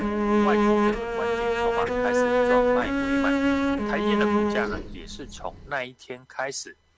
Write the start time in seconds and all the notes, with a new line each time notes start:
0.00 G#3
0.93 A#3
1.87 B3
2.84 C#4
3.78 G#3